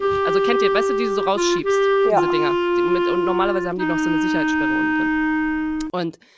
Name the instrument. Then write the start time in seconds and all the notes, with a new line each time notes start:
clarinet
0.00 G4
1.34 F4
1.62 G4
2.13 F4
3.76 D#4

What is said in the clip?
also kennt ihr, weißt du, die du so rausschiebst, Ja. diese Dinger. Die, mit, und normalerweise haben die noch so eine Sicherheitssperre unten drin. Und